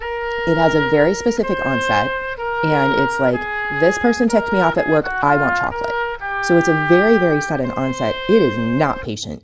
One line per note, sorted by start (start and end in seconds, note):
0.00 1.40 A#4
1.42 2.37 C5
2.37 3.32 A#4
3.32 4.27 G#4
4.28 4.76 A#4
4.76 4.99 G#4
5.03 5.24 F#4
5.24 5.70 F4
5.70 6.18 A#4
6.19 7.62 G4
7.62 9.05 C5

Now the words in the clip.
it has a very specific onset, and it's like, this person ticked me off at work, I want chocolate. So it's a very, very sudden onset. It is not patient.